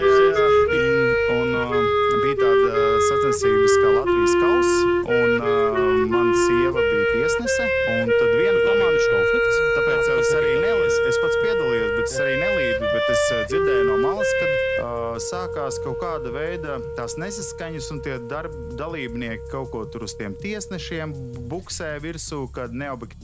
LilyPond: \new Staff \with { instrumentName = "clarinet" } { \time 4/4 \tempo 4 = 89 g'8 gis'8 ais'4. gis'4 g'8 | gis'4 g'4 f'4. ais'8 | gis'8 fis'8 f'4 ais'4 c''4 | ais'1~ |
ais'2 c''4 d''4 | g'4 c''4 ais'2~ | ais'1~ | ais'1 | }